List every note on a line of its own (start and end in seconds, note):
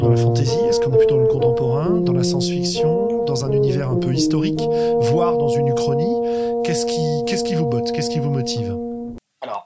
0.00 0.46 A#2
0.46 0.91 A#3
0.91 1.36 A3
1.38 1.83 A#3
1.83 2.75 F3
2.75 3.43 A#3
3.46 3.66 G#3
3.66 3.89 F#3
3.91 4.12 F3
4.12 4.56 D#3
4.56 9.14 A#3